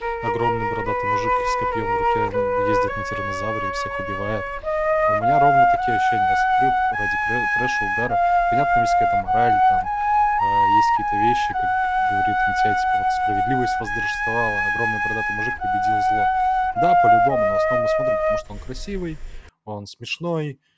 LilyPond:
\new Staff \with { instrumentName = "flute" } { \time 4/4 \tempo 4 = 104 ais'4. b'4. ais'4 | b'4 cis''2. | dis''4 f''4 fis''2 | gis''2 f''2 |
fis''4 gis''4 ais''4 gis''4 | fis''1 | gis''2. fis''4~ | fis''4 f''4 dis''2 | }